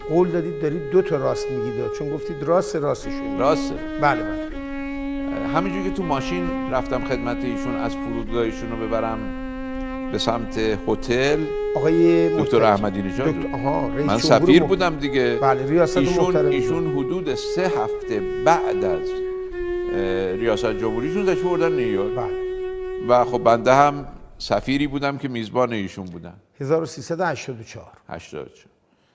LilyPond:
\new Staff \with { instrumentName = "viola" } { \time 4/4 \tempo 4 = 80 gis'1 | cis'4 dis'4 cis'2 | c'4 cis'2 c'4~ | c'2. gis'4~ |
gis'4 cis'2. | gis'4 fis'2 gis'4 | fis'2 f'4 fis'4~ | fis'1 | }